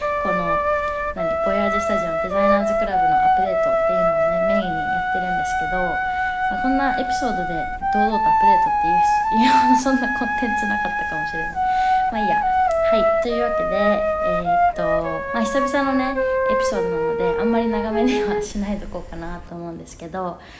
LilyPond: \new Staff \with { instrumentName = "flute" } { \time 4/4 \tempo 4 = 104 d''2 e''2 | d''8 e''8 fis''4 e''2 | fis''1~ | fis''4. g''8 a''4 gis''4 |
a''4 gis''2. | fis''4 gis''8 fis''8 e''4 dis''4~ | dis''4 f''8 dis''8 cis''2 | c''4 ais'2 gis'4 | }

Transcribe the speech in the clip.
この何ボヤージスタジオのデザイナーズクラブのアップデートっていうのをねメインにやってるんですけど、まあ、こんなエピソードで堂々とアップデートっていういうそんなコンテンツなかったかもしれない。まあいいや。はい。というわけでえー、っとまあ久々のねエピソードなのであんまり長めにはしないとこうかなと思うんですけど